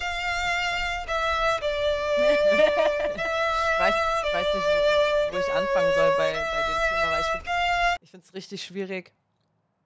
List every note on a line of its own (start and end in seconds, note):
0.00 1.06 F5
1.07 1.60 E5
1.61 3.17 D5
3.17 4.23 E5
4.23 5.29 D5
5.32 6.33 C#5
6.33 7.39 E5
7.46 7.97 F5